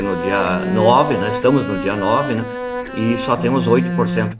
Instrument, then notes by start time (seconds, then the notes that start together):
cello
0.01 B3
0.47 F#3
0.95 B3
1.42 C#4
1.94 D4
2.38 B3
2.87 C4
3.36 F3